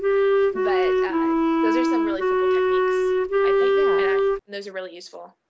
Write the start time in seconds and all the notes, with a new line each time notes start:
0.00 G4
0.53 F#4
1.09 E4
2.17 F#4
3.29 G4